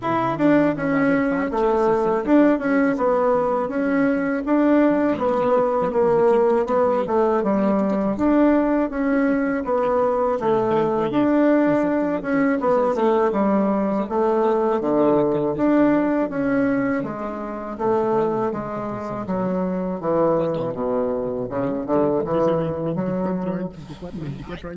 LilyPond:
\new Staff \with { instrumentName = "bassoon" } { \time 4/4 \tempo 4 = 81 e'8 d'8 cis'4 a4 d'8 cis'8 | b4 cis'4 d'4 b4 | ais4 b8 a8 g4 d'4 | cis'4 b4 a4 d'4~ |
d'8 cis'8 b8 a8 g4 a4 | d4 d'4 cis'4 gis4 | a4 gis4 fis4 e4 | b,4 cis8 d8 e4 fis4 | }